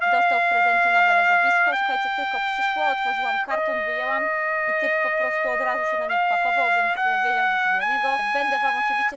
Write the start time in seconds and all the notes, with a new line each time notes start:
0.00 F5
1.72 G5
3.49 D#5
6.09 F5
6.96 F#5
7.80 G#5